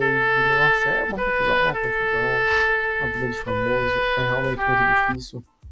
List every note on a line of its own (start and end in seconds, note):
0.00 1.13 A4
1.17 1.73 B4
1.73 3.44 A4
3.46 4.57 B4
4.57 5.14 G4